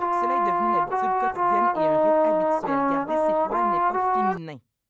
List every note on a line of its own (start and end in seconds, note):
0.00 0.87 F4
0.91 1.34 F#4
1.34 1.75 F4
1.75 2.62 D#4
2.66 3.06 C#4
3.06 3.50 D#4
3.51 3.93 F4
3.93 4.37 F#4